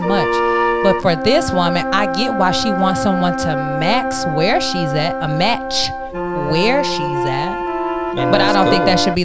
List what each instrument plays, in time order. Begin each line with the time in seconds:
0.00 bassoon A#3, clarinet F4, oboe D5, flute A#5
1.00 bassoon C4, clarinet E4, oboe C5, flute G5
6.11 bassoon F3, clarinet F4, flute A5
7.12 bassoon F4
7.64 bassoon E4
8.15 bassoon D4, oboe B4, flute F5